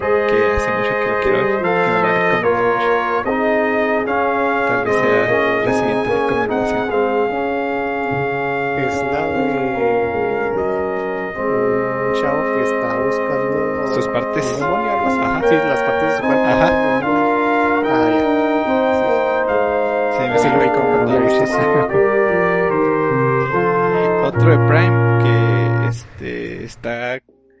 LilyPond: <<
  \new Staff \with { instrumentName = "trumpet" } { \time 4/4 \tempo 4 = 74 dis''2 f''8 dis''8 cis''4 | dis''4 f''4 dis''4 gis''4 | fis''8 f''2.~ f''8~ | f''4 dis''2.~ |
dis''2 f''4 g''4 | gis''4 f''4 g''2 | f''2 dis''4 d''4 | c''2 ais'2 | }
  \new Staff \with { instrumentName = "horn" } { \time 4/4 c''2. ais'4 | gis'1~ | gis'1 | ais'2 gis'2~ |
gis'2. cis''4 | c''4 ais'2 c''4~ | c''4 ais'8 gis'8 g'8 a'8 ais'4~ | ais'4 a'4 f'2 | }
  \new Staff \with { instrumentName = "trombone" } { \time 4/4 gis'2 a'4 f'4 | dis'4 cis'4 c'8 cis'8 dis'8 cis'8 | dis'8 c'8 cis'2.~ | cis'2 c'2~ |
c'2 f'4 ais'4 | dis'4 f'4 dis'2~ | dis'4 d'4 dis'8 f'8 g'4~ | g'4 f'8 dis'8 cis'2 | }
  \new Staff \with { instrumentName = "tuba" } { \time 4/4 gis4. g8 f4 ais4 | c'4 cis'4 gis8 ais8 c'8 ais8 | c'8 gis8 cis'4 cis4 cis'8 c'8 | ais8 gis8 fis4 gis2~ |
gis2 cis'8 c'8 ais4 | c'4 d'4 dis'8 d'8 c'8 ais8 | gis4 ais4 c'4 g8 f8 | dis8 c8 f4 ais,2 | }
>>